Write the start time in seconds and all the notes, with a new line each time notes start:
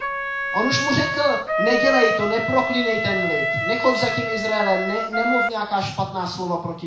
0.00 C#5
1.47 D#5
2.19 E5
5.12 F5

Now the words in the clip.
On už mu řekl, nedělej to, neproklínej ten lid, nechoď za tím Izraelem, ne, nemluv nějaká špatná slova proti